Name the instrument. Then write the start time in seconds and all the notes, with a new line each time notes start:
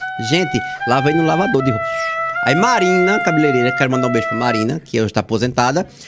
trumpet
0.00 F#5
0.79 G5
1.58 E5
2.34 F5
3.91 E5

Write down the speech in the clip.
Gente, lavei no lavador de roupa. Aí Marina, cabeleireira, quero mandar um beijo pra Marina, que hoje está aposentada,